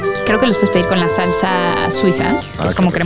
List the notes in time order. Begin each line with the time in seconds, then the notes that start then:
0.00 G3 G4 B4 D5
0.28 F4
0.47 G#3 E4 E5
0.74 D5
0.96 A3 A4 C5
1.45 B3 D4 G4 D5
1.92 C4 E5
2.18 D4 F5